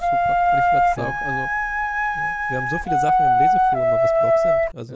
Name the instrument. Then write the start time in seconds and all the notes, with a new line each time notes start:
flute
0.00 F5
0.96 G#5
2.86 F#5
3.74 E5